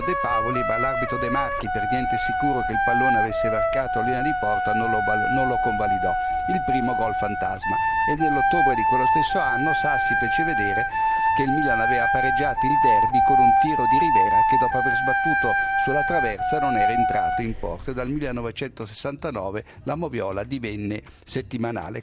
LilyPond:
\new Staff \with { instrumentName = "flute" } { \time 4/4 \tempo 4 = 110 cis''4 e''4 cis''4 fis''4~ | fis''4 g''4 e''4 fis''4~ | fis''1~ | fis''2 a''4 g''4 |
a''4 g''2. | a''4 g''2 a''4 | g''4 a''2 g''4~ | g''2 fis''2 | }